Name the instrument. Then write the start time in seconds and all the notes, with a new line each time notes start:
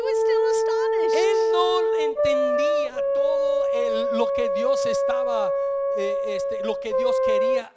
horn
0.00 A4
2.16 D5
2.93 C#5
6.89 C5